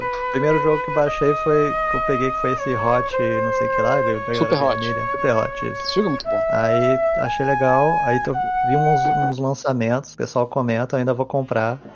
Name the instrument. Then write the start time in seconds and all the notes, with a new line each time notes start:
flute
0.00 B4
1.04 D#5
2.58 C#5
3.11 C5
4.13 C#5
6.24 E5
7.23 G#5
8.31 F#5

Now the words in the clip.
O primeiro jogo que baixei foi. que eu peguei que foi esse Hot, não sei o que lá, Super Hot. vermelha. Super Hot, isso. Esse jogo é muito bom. Aí achei legal, aí tô, vi uns, uns lançamentos, o pessoal comenta, ainda vou comprar,